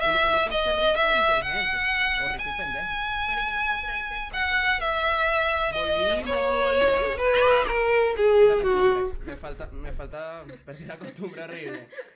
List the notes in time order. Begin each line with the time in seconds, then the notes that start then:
0.00 E5
0.50 D#5
0.95 E5
1.42 F#5
2.38 G#5
4.33 F#5
4.80 E5
5.72 D#5
6.26 C#5
7.17 B4
7.67 A#4
8.17 G#4
8.63 F#4